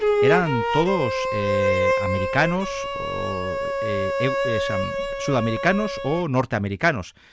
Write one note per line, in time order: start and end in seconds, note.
0.00 0.43 G#4
0.43 0.85 A#4
0.85 2.57 C5
2.60 6.23 C#5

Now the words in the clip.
eran todos eh, americanos, o, eh, sudamericanos o norteamericanos.